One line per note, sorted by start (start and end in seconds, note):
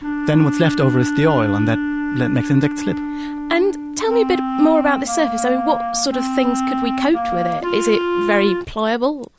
0.01 4.07 D4
4.07 5.06 C4
5.06 6.07 A#3
6.09 7.11 C4
7.11 7.61 A#3
7.61 8.63 F4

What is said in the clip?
Then what's left over is the oil, and that that makes insects slip. And tell me a bit more about the surface. I mean, what sort of things could we coat with it? Is it very pliable?